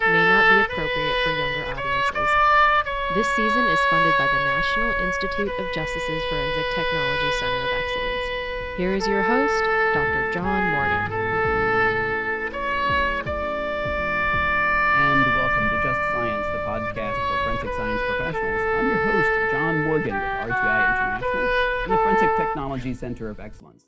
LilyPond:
\new Staff \with { instrumentName = "oboe" } { \time 4/4 \tempo 4 = 85 a'4 b'4. cis''8 d''4 | cis''2.~ cis''8. b'16~ | b'1~ | b'8. a'2 gis'4 a'16~ |
a'4.~ a'16 cis''4 d''4~ d''16~ | d''1 | cis''4 b'4 a'2~ | a'8 g'8 fis'4 b'4 a'4 | }